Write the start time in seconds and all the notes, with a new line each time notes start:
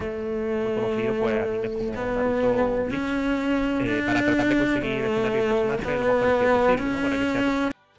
0.00 A3
1.95 B3
2.90 C#4
3.86 D4
4.82 A3
5.84 B3
6.77 C#4